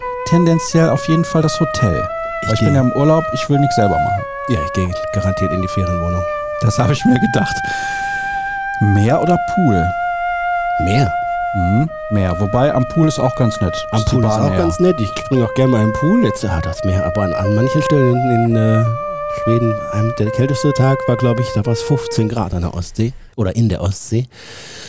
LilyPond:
\new Staff \with { instrumentName = "flute" } { \time 4/4 \tempo 4 = 86 b'4 cis''4 dis''4 e''4 | dis''4 f''4 cis''4 dis''4 | d''2 g''2~ | g''4 f''2.~ |
f''4 dis''2.~ | dis''2 c''4. cis''8 | dis''4 c''4 f''8 dis''8 d''4~ | d''4 c''2 ais'4 | }